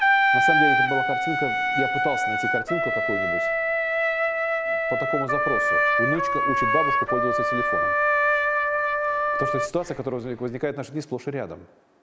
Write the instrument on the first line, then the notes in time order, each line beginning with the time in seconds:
trumpet
0.00 G5
0.87 F#5
2.67 E5
5.27 D5
6.17 C#5
7.07 D5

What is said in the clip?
На самом деле это была картинка, я пытался найти картинку какую-нибудь по такому запросу. Внучка учит бабушку пользоваться телефоном. Потому что ситуация, которая возникает в нашей жизни сплошь и рядом.